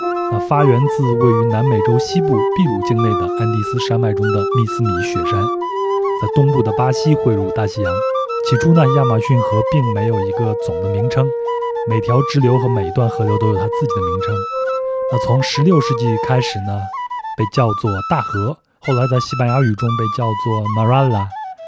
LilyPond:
\new Staff \with { instrumentName = "horn" } { \time 4/4 \tempo 4 = 116 f'4 g'8 a'8 ais'4 a'4 | g'4 f'2 g'4~ | g'4 f'2 g'4 | a'2. c''4 |
ais'2 c''4 ais'4~ | ais'1 | g'4 ais'2. | c''2 ais'2 | }